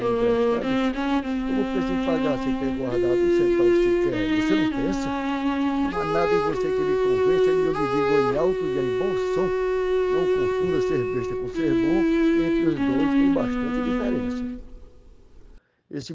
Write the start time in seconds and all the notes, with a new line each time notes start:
0.00 A#3
0.62 C4
0.94 C#4
1.22 C4
2.91 F4
4.12 D#4
4.71 C#4
5.92 G#4
6.53 F#4
7.74 G#4
8.36 F#4
11.54 E4
12.76 C#4
13.37 B3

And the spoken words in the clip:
em emprestado? Como pensa em pagar sem ter guardado um centavo sequer? Você não pensa? Não há nada em você que me convença e eu lhe digo em alto e em bom som. Não confunda ser besta com ser bom, entre os dois tem bastante diferença. Esse